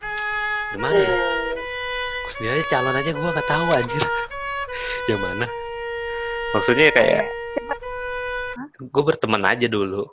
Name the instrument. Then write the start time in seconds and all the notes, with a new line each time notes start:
oboe
0.01 G#4
0.78 A#4
1.55 B4
2.34 C#5
3.14 B4
3.87 A#4
4.30 C#5
4.67 B4
5.45 A#4
7.81 B4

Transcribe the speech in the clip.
Gimana ya? Hmm. Gue sendiri aja calon aja gue gak tahu anjir. yang mana? Maksudnya kayak Kayak, coba. Gue berteman aja dulu.